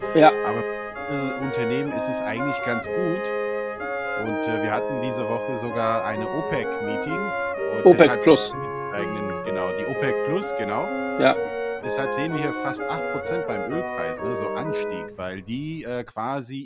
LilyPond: <<
  \new Staff \with { instrumentName = "trumpet" } { \time 4/4 \tempo 4 = 127 dis''2 f''4 fis''4 | gis''4 f''4 dis''2 | f''4 g''4 gis''2~ | gis''4 ais''4 fis''4 f''4 |
dis''2 cis''2 | dis''2 f''2 | fis''4 gis''4 fis''4 f''4 | fis''8 f''8 dis''4 cis''4 b'4 | }
  \new Staff \with { instrumentName = "horn" } { \time 4/4 c''2 cis''2 | dis''4 cis''4 c''2 | cis''8 c''8 ais'4 c''2 | cis''2 ais'4 gis'8 cis''8~ |
cis''4 c''4 gis'4 cis''4~ | cis''4 c''4 cis''2~ | cis''4 c''4 ais'8 c''8 cis''4~ | cis''4 b'4 ais'4 gis'4 | }
  \new Staff \with { instrumentName = "trombone" } { \time 4/4 gis'2. ais'4 | dis'4 f'8 fis'8 gis'2~ | gis'4 dis'2. | f'4 fis'4 cis'8 dis'8 f'4 |
ais'4 gis'8 fis'8 f'4 gis'4 | ais'4 gis'2. | ais'4 dis'8 f'8 fis'4 gis'4 | ais'8 gis'8 fis'4 dis'2 | }
  \new Staff \with { instrumentName = "tuba" } { \time 4/4 gis2 cis'8 c'8 ais4 | c'4 cis'4 gis2 | cis'4 dis'4 gis2 | cis'4 fis8 gis8 ais8 c'8 cis'4 |
g4 gis4 cis4 f4 | fis4 gis4 cis'4 c'4 | ais4 gis4 dis'4 cis'8 b8 | ais4 b4 g4 gis4 | }
>>